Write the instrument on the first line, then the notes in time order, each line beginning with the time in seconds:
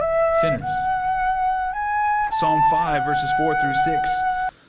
flute
0.00 E5
0.60 F#5
1.73 G#5
2.30 A5
2.84 F#5